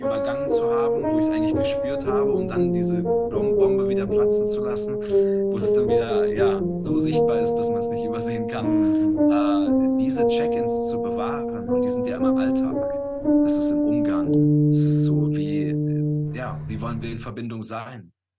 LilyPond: \new Staff \with { instrumentName = "tuba" } { \time 4/4 \tempo 4 = 118 cis'4 ais4 dis'4 cis'4 | gis8 fis8 f4 ais8 gis8 g4 | gis2 g4 gis8 ais8 | gis8 g8 f8 dis8 ais2~ |
ais4 dis'4 d'4 c'4 | ais2. b4 | c'4 cis'4 d'2 | d1 | }